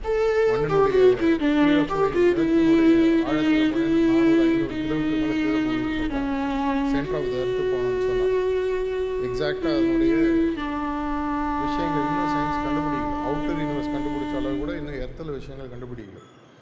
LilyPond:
\new Staff \with { instrumentName = "viola" } { \time 4/4 \tempo 4 = 128 a'4. g'8 fis'8 e'8 d'4 | g'8 f'8 e'2 dis'4 | e'2 dis'2~ | dis'4 cis'2 fis'4~ |
fis'1~ | fis'8 e'2 d'4.~ | d'1~ | d'1 | }